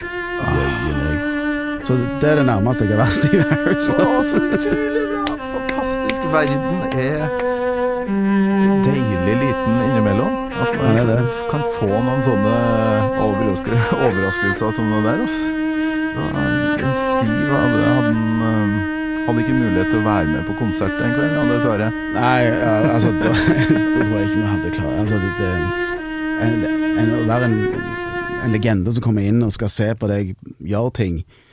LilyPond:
\new Staff \with { instrumentName = "cello" } { \time 4/4 \tempo 4 = 67 f'4 d'4 cis'4 d'4~ | d'2 c'2 | b4 g4 c'4.~ c'16 ais16 | a16 ais4 c'2 ais8 f'16~ |
f'16 dis'2 d'8 c'8 d'8.~ | d'16 dis'2. d'8.~ | d'16 dis'2.~ dis'8. | f'4 dis'4. f'16 fis'16 f'4 | }